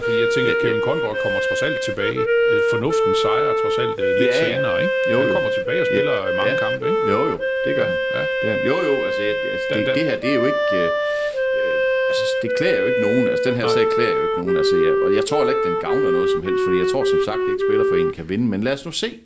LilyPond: \new Staff \with { instrumentName = "clarinet" } { \time 4/4 \tempo 4 = 106 ais'2 c''4. ais'16 a'16 | ais'4 a'2 b'4 | c''2 b'4 c''4 | a'4 c''2.~ |
c''2 d''2 | c''2 b'2 | a'4. g'4. a'4 | g'4 fis'4 g'8 fis'8 g'4 | }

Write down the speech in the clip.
fordi jeg tænker, at Ja, ja. Kevin Conboy kommer trods alt tilbage. Øh, Fornuften sejrer trods alt øh, lidt Ja, ja. senere, ikke? Jo, han jo. kommer tilbage og spiller ja, mange kampe, ikke? Jo, jo, det gør han. ja. Det han. jo, jo, altså, altså det, den- det her, det er jo ikke... Øh, øh, altså, det klæder jo ikke nogen. Altså, den her Nej. Sag klæder jo ikke nogen. Altså, jeg, og jeg tror heller ikke, den gavner noget som helst, fordi jeg tror som sagt ikke, spillerforeningen kan vinde. Men lad os nu se.